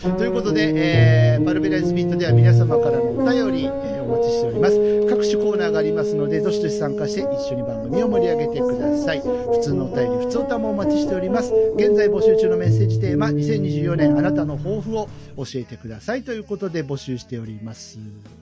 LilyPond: \new Staff \with { instrumentName = "tuba" } { \time 4/4 \tempo 4 = 133 fis4 dis4 ais,4 dis4 | f4 ais,4 ais4 c'4 | cis'4 ais4 gis2~ | gis1 |
cis'4. b8 ais4 b8 d'8 | cis'8 b8 ais8 fis8 b4 cis'4 | d'8 cis'8 b8 a8 gis4 a4 | a,4 d2 d'4 | }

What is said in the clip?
ということで、えー、パルベライズビートでは皆様からのお便り、えー、お待ちしております。各種コーナーがありますので、どしどし参加して一緒に番組を盛り上げてください。普通のお便り、普通歌もお待ちしております。現在募集中のメッセージテーマ、2024年あなたの抱負を教えてくださいということで募集しております。